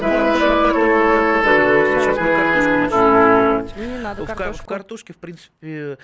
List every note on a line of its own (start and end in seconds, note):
0.00 0.72 G#3
0.00 1.44 E4
0.00 0.72 B4
0.00 0.37 E5
0.39 0.71 D5
0.71 1.43 A3
0.71 2.15 A4
0.71 1.44 C#5
1.43 2.15 D3
1.43 2.17 F#4
1.43 2.89 B4
2.15 2.91 E3
2.15 2.53 E4
2.15 2.87 G#4
2.53 2.90 D4
2.89 3.65 A2
2.89 3.64 C#4
2.89 3.63 E4
2.89 3.61 A4